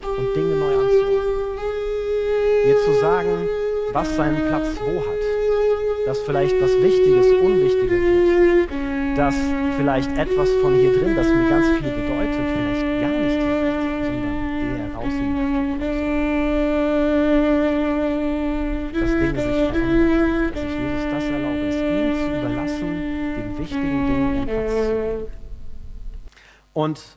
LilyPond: \new Staff \with { instrumentName = "viola" } { \time 4/4 \tempo 4 = 76 g'2 gis'2~ | gis'4 dis'4 gis'2 | fis'2 f'4 cis'4~ | cis'4 fis'4 e'4 d'4~ |
d'2. cis'4 | d'1 | e'8 d'8 e'4 d'2~ | d'2 cis'4 a4 | }